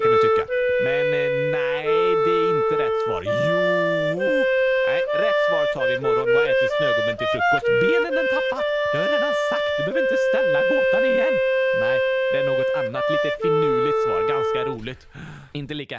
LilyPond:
\new Staff \with { instrumentName = "clarinet" } { \time 4/4 \tempo 4 = 130 a'4 b'2. | a'2. d''4~ | d''4 c''2 d''4~ | d''8 c''8 a'8 ais'8 c''8 d''4 dis''8 |
f''8 ais'4 c''4 d''4.~ | d''4. c''2~ c''8~ | c''1 | d''4 a'2. | }